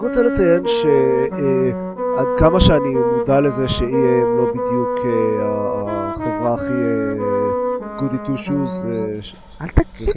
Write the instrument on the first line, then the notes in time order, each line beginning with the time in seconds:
bassoon
0.00 C#4
0.63 A#3
1.30 F#3
1.95 B3
2.92 A#3
3.26 G#3
3.90 A#3
4.54 B3
5.85 E4
6.17 D#4
6.55 C#4
7.17 B3
7.79 G#3
8.45 F#3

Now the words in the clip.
רוצה לציין שעד כמה שאני מודע לזה ש-EA הם לא בדיוק החברה הכי goody two shoes אל תגיד